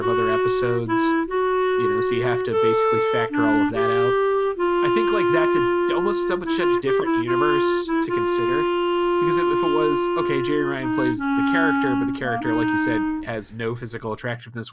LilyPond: \new Staff \with { instrumentName = "clarinet" } { \time 4/4 \tempo 4 = 145 fis'2 e'4 fis'4~ | fis'2 a'2 | d'4 g'2 f'4~ | f'2.~ f'8 e'8 |
f'8 g'8 e'8 f'4. e'8 f'8~ | f'1~ | f'2 dis'4 cis'4~ | cis'4. ais8 dis'2 | }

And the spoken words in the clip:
of other episodes you know so you have to basically factor all of that out. I think like that's a almost so much a different universe to consider because if, it was okay, Jeri Ryan plays the character, but the character, like you said, has no physical attractiveness